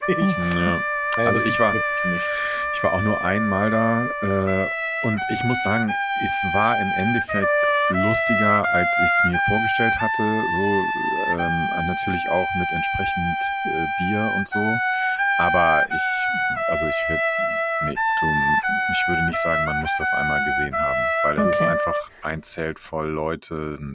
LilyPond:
\new Staff \with { instrumentName = "trumpet" } { \time 4/4 \tempo 4 = 87 d''1~ | d''2~ d''8 e''4 fis''8~ | fis''8 g''2 dis''16 d''8. e''8~ | e''8 f''4 g''4 a''4.~ |
a''8 g''2.~ g''8~ | g''4 fis''4 g''4 fis''4 | e''2 a''4 fis''4 | e''8 fis''16 g''16 fis''4 e''4 d''4 | }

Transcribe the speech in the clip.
Ja. Also ich war, ich war auch nur einmal da äh, und ich muss sagen, es war im Endeffekt lustiger, als ich es mir vorgestellt hatte. So ähm, natürlich auch mit entsprechend äh, Bier und so. Aber ich, also ich würde, nee, du, ich würde nicht sagen, man muss das einmal gesehen haben, weil es okay. ist einfach ein Zelt voll Leute,